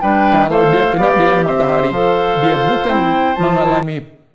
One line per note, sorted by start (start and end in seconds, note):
0.00 0.48 G3
0.00 0.49 D4
0.00 0.50 B4
0.00 0.48 G5
0.48 0.96 A3
0.48 0.97 A4
0.48 0.97 C5
0.48 1.42 F5
0.97 1.46 B3
0.97 1.92 G4
0.97 1.45 D5
1.42 1.90 C4
1.42 3.83 C5
1.42 1.90 E5
1.90 2.38 F3
1.90 2.87 A4
1.90 2.88 F5
2.40 2.88 F4
2.87 3.36 C4
2.87 3.35 E4
2.87 3.35 G5
3.35 3.83 F3
3.35 3.60 F4
3.35 3.83 A5
3.61 3.83 E4